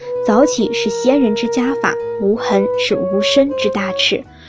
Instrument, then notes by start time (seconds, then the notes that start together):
horn
0.00 B4
0.57 A#4
2.33 B4
2.88 C#5
3.48 C5
3.77 C#5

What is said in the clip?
早起是先人之家法，无恒是无身之大耻，